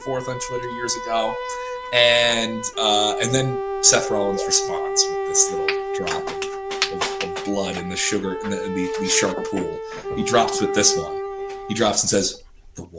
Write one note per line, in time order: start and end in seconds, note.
0.00 2.73 B4
2.73 8.18 G4
8.22 10.02 A4
10.02 11.84 G4